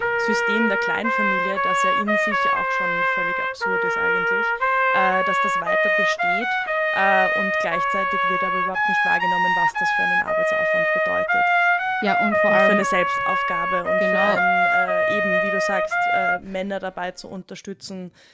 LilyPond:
\new Staff \with { instrumentName = "trumpet" } { \time 4/4 \tempo 4 = 117 ais'2 c''4 cis''4 | dis''8 cis''8 c''2 ais'4~ | ais'4 c''4 cis''4 dis''4 | f''8 fis''8 dis''2 cis''4~ |
cis''4 gis''4 ais''4 gis''4 | dis''2 f''4 fis''8 f''8 | dis''4 cis''2 dis''4 | f''4 dis''2 f''4 | }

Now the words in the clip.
System der Kleinfamilie, das ja in sich auch schon völlig absurd ist eigentlich, äh, dass das weiter besteht äh, und gleichzeitig wird aber überhaupt nicht wahrgenommen, was das für einen Arbeitsaufwand bedeutet. Ja, und vor allem. für eine Selbstaufgabe und genau. für einen, äh, eben, wie du sagst, äh, Männer dabei zu unterstützen,